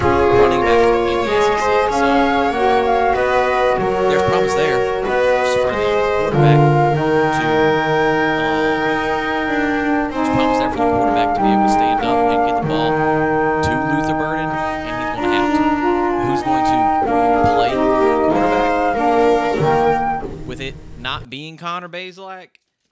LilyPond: <<
  \new Staff \with { instrumentName = "flute" } { \time 4/4 \tempo 4 = 95 cis''2 dis''4 f''4 | fis''8 f''8 dis''4 cis''2 | dis''2 f''4 g''4~ | g''1 |
gis''4 f''4 g''4 f''4 | g''2.~ g''8 gis''8 | ais''4. gis''8 g''4 f''4 | dis''4 f''2 g''4 | }
  \new Staff \with { instrumentName = "viola" } { \time 4/4 gis'4 ais'8 cis''4 c''8 cis''4~ | cis''4 b'4 ais'2 | b'4 c''4 ais'2~ | ais'1 |
c''4 ais'2.~ | ais'1~ | ais'2.~ ais'8 gis'8 | g'4 c''4 ais'2 | }
  \new Staff \with { instrumentName = "saxophone" } { \time 4/4 f'2 gis'2 | fis'1~ | fis'4 gis'4 f'4 dis'4~ | dis'2.~ dis'8 d'8 |
dis'4 d'4 dis'4 d'4 | dis'1 | f'8 dis'8 f'4 dis'4 d'4 | dis'2 d'4 ais4 | }
  \new Staff \with { instrumentName = "double bass" } { \time 4/4 cis'8 c'8 ais4 gis4 cis'4 | ais4 b4 fis2 | b4 gis4 d4 dis4~ | dis2 dis'4 d'4 |
c'4 ais8 gis8 g8 gis8 ais4 | dis2. dis'4 | d'2 dis'4 ais4 | c'8 ais8 gis4 ais4 dis4 | }
>>